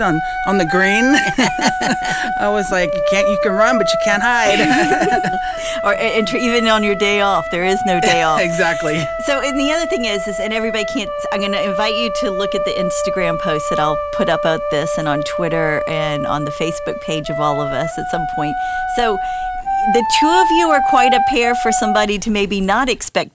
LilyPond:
\new Staff \with { instrumentName = "flute" } { \time 4/4 \tempo 4 = 87 fis''4 g''4 fis''2 | d''4 e''4 fis''2 | e''2. fis''4 | e''1 |
d''1~ | d''1~ | d''4 e''4 fis''2~ | fis''8 g''8 a''4 g''4 fis''4 | }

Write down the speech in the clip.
on, on the green? I was like, you can't, you can run, but you can't hide. or and even on your day off there is no day off exactly. So, and the other thing is, is and everybody can't. I'm going to invite you to look at the Instagram post that I'll put up about this, and on Twitter and on the Facebook page of all of us at some point. So, the two of you are quite a pair for somebody to maybe not expect